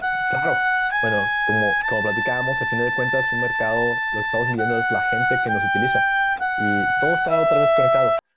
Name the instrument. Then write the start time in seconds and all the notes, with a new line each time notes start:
clarinet
0.00 F#5
0.91 G#5
1.82 A5
4.57 F#5
5.47 G5
6.38 F#5
7.29 E5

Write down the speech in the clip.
Claro, bueno, como, como platicábamos, a fin de cuentas, un mercado, lo que estamos midiendo es la gente que nos utiliza y todo está otra vez conectado.